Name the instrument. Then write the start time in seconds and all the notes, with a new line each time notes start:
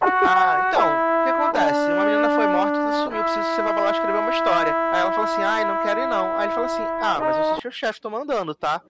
trombone
0.02 F#4
0.77 E4
1.54 D4
3.11 E4
7.19 D#4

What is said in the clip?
ah, então, que acontece? Uma menina foi morta, você sumiu, preciso que você vá pra lá escrever uma história. Aí ela fala assim, ai, não quero ir não. Aí ele fala assim, ah, mas eu sou seu chefe, tô mandando, tá?